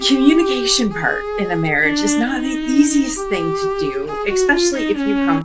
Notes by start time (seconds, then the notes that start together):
0.00 G4
0.90 G#4
1.83 D4
2.26 D#4
3.16 G4
4.08 G#4
4.28 F#4
4.52 F4
4.74 D#4
4.94 C#4